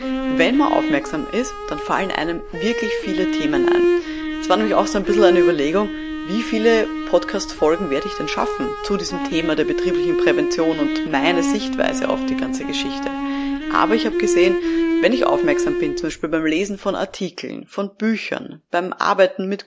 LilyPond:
\new Staff \with { instrumentName = "viola" } { \time 4/4 \tempo 4 = 119 c'4 dis'4 gis'2~ | gis'4 ais'4 dis'4 f'4 | dis'2 f'4 dis'4~ | dis'2. gis'4~ |
gis'2 cis'8 dis'8 f'4~ | f'4 dis'4 cis'4 c'4~ | c'4 cis'2 dis'4 | f'4 e'4 f'2 | }